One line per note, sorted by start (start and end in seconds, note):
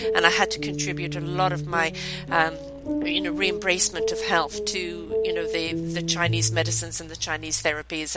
0.00 0.56 A3
0.56 1.69 D3
1.71 2.27 F#3
2.27 2.84 C#4
2.85 3.40 D4
3.40 3.96 G#3
3.96 4.51 A3
4.51 5.08 G#3
5.09 5.65 A3
5.67 6.23 E3
6.23 6.80 A2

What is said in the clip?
and I had to contribute a lot of my um, you know reembracement of health to you know the the Chinese medicines and the Chinese therapies